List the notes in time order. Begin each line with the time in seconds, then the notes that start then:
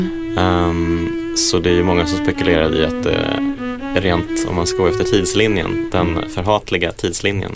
0.00 E4
1.66 D4
2.35 C#4
2.59 B3
3.07 C#4
3.57 B3
3.79 C#4
4.04 D#4
4.27 E4
4.49 F#4
5.46 E4
5.59 D#4
5.67 E4
5.92 D#4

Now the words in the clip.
Ehm, så det är ju många som spekulerar i att det rent, om man ska gå efter tidslinjen, den Mm. förhatliga tidslinjen.